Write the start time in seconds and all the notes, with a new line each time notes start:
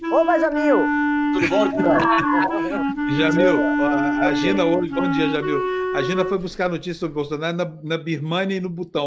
0.00 E4
0.51 D4
1.47 C#4
1.74 D4
1.98 E4
2.21 D4
2.47 E4
2.69 C#4
2.94 D4
4.88 C#4
5.39 F#4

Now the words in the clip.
Ô, Jamil! Tudo bom, Jamil, a Gina hoje, bom dia, Jamil. A Gina foi buscar notícias sobre Bolsonaro na, na Birmania e no Butão.